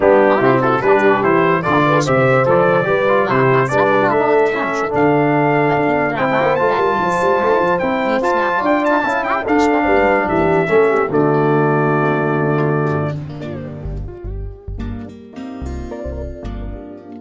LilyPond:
<<
  \new Staff \with { instrumentName = "trumpet" } { \time 4/4 \tempo 4 = 146 g'4. a'8 b'4 c''4 | d''4 e''4 d''2 | c''4 d''4 e''2 | f''2. g''4 |
a''2. g''4 | a''4 g''8 a''4 g''8 f''4~ | f''4 e''2 d''4~ | d''1 | }
  \new Staff \with { instrumentName = "horn" } { \time 4/4 d'4 e'8 fis'8 g'2 | a'8 b'8 c''2 b'4 | g'4 b'4 a'2~ | a'2. c''4~ |
c''8 ais'8 c''2.~ | c''4 d''4 f''8 e''8 a'4 | b'4 g'4 a'8 g'8 fis'4~ | fis'1 | }
  \new Staff \with { instrumentName = "trombone" } { \time 4/4 b4 c'4 d'4 e'4 | f'4 g'4 a'4 g'8 f'8 | e'4 d'2 cis'4 | d'2. e'4 |
f'2. e'4 | f'2 e'4 d'4~ | d'2 cis'4 a4~ | a1 | }
  \new Staff \with { instrumentName = "tuba" } { \time 4/4 g4 c4 g4 e4 | d4 c4 f4 g4 | c4 g4 a2 | d2 d'4 c'8 ais8 |
a8 g8 f8 g8 a8 f8 c'4 | f'4 d'4 cis'4 d'4 | g4 e4 a4 d4~ | d1 | }
>>